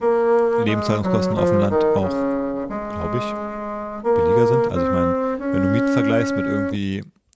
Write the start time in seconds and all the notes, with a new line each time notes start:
0.00 A#3
0.66 G#3
1.03 F#3
1.34 F3
1.69 D#3
2.00 C#3
2.69 G#3
4.03 A#3
4.74 C4
5.38 C#4